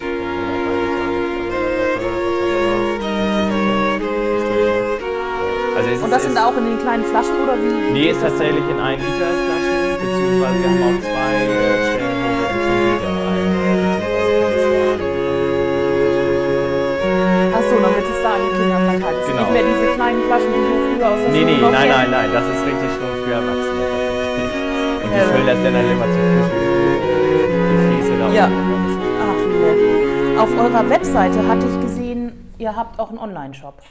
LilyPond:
<<
  \new Staff \with { instrumentName = "violin" } { \time 4/4 \tempo 4 = 60 ais'4. c''8 cis''4 dis''8 cis''8 | c''4 ais'4 gis'2~ | gis'4 gis''4 ais''4 gis''8 fis''8 | f''4 dis''2 cis''4~ |
cis''2. dis''8 cis''8 | b'4 e''2 dis''4~ | dis''2 cis''4 b'4 | ais'4 gis'2 fis'4 | }
  \new Staff \with { instrumentName = "violin" } { \time 4/4 f'2 ais'2 | gis'4 fis'2 f'8 dis'8 | f'4 cis''2 c''4 | cis''4. c''16 ais'16 c''4 gis'4~ |
gis'4 ais'8 b'8 cis''4 b'4 | fis'4 gis'4 fis'2~ | fis'4 b'4. ais'4 gis'8~ | gis'8 fis'4 f'16 dis'16 f'4 cis'4 | }
  \new Staff \with { instrumentName = "viola" } { \time 4/4 cis'4. dis'8 f'4 dis'4~ | dis'4 cis'2.~ | cis'4 f'4 fis'8 f'8 dis'4 | cis'8 f'8 ais'4 gis'8 fis'8 f'4~ |
f'4 fis'2~ fis'8 e'8 | dis'8 cis'8 b4 cis'4 b4~ | b8 cis'8 dis'4 gis'8 f'8 fis'8 cis'8~ | cis'4 dis'8 gis8 cis'8 b8 ais4 | }
  \new Staff \with { instrumentName = "cello" } { \time 4/4 ais2~ ais8 gis8 g4 | gis4 ais8 b8 cis'2 | cis4 cis'4 fis4 gis4 | ais8 gis8 fis4 gis4 cis4~ |
cis4 fis8 gis8 ais8 fis8 b4 | a4 gis4 ais4 b4~ | b8 ais8 gis8 fis8 f8 cis8 dis8 f8 | fis4 b,4 cis4 fis,4 | }
>>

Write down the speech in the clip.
Im Monat weiß ich gar nicht, aber in der Woche, was haben wir da? 50 Liter? Bestimmt, ne? Ja. Also es Und ist, das es, sind auch in den kleinen Flaschen oder wie? wie Nee, geht ist das dann? tatsächlich in 1 Liter Flaschen, beziehungsweise wir haben auch zwei äh, Stellen, wo wir im 5 Liter Eimer beziehungsweise Kanister anliefern, wo richtig was durchgeht denn letztendlich. Ach so, dann wird es da an die Kinder verteilt. Das Genau. sind nicht mehr diese kleinen Flaschen, die wir früher aus der Nee, Schule nee, noch nein, kennen. nein, nein, das ist richtig schon für Erwachsene tatsächlich. Und die Ja, füllen da- das dann halt immer zum Frühstück in ihre Gefäße da Ja. oben und dann ist das. Ach, wie nett. Auf eurer Webseite hatte ich gesehen, ihr habt auch einen Online-Shop.